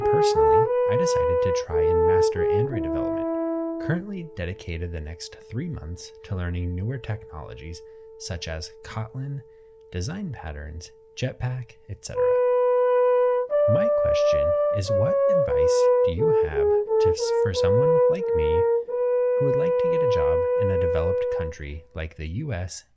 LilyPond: \new Staff \with { instrumentName = "horn" } { \time 4/4 \tempo 4 = 89 gis'8 a'8 b'4. a'4 gis'8 | e'2 a'2~ | a'1~ | a'1~ |
a'2 b'2 | d''2 cis''4 b'4 | a'8 gis'8 a'8 ais'8 b'4 ais'4 | b'1 | }